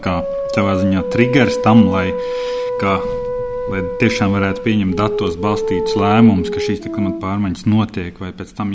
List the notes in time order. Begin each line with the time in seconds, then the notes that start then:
0.00 C#5
0.95 B4
4.87 G#4
5.36 A4
6.33 G#4
6.79 E4